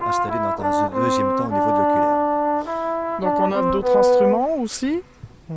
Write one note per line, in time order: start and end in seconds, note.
0.00 0.28 F4
0.28 0.57 E4
0.61 0.90 D4
0.91 1.49 C4
1.49 2.65 D4
2.65 3.22 E4
3.22 3.51 D4
3.52 3.81 C4
3.81 4.40 B3